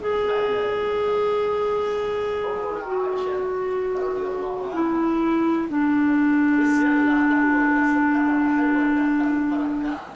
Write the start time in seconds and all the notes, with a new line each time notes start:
0.00 G#4
2.84 F#4
4.73 E4
5.68 D4